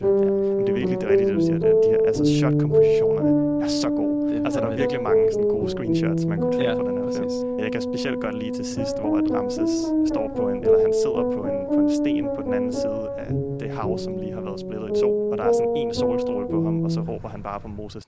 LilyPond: \new Staff \with { instrumentName = "tuba" } { \time 4/4 \tempo 4 = 113 g4. fis8 g8 e8 a4 | d4 a4 d'2~ | d'8 cis'8 b8 a8 gis8 fis8 e4 | b1~ |
b8 cis'8 dis'8 b8 e'8 dis'8 cis'8 b8 | a4 b8 cis'8 d'4 cis'8 b8 | cis'4 cis4 fis2 | gis4 ais4 b4 e4 | }